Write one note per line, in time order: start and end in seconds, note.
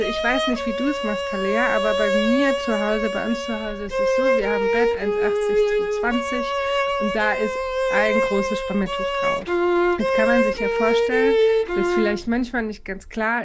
0.00 0.55 D#5
0.55 3.88 C#5
3.90 4.41 C5
4.41 4.97 A#4
4.99 6.10 G#4
6.10 7.18 C#5
7.18 8.85 C5
8.86 9.42 C#5
9.47 9.99 F4
9.99 10.55 C5
10.56 11.10 A#4
11.10 11.65 A4
11.67 12.23 F4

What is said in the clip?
ich weiß nicht, wie du es machst, Talea, aber bei mir zu Hause, bei uns zu Hause ist es so, wir haben Bett 1,80, 220 und da ist ein großes Spammertuch drauf. Jetzt kann man sich ja vorstellen, dass vielleicht manchmal nicht ganz klar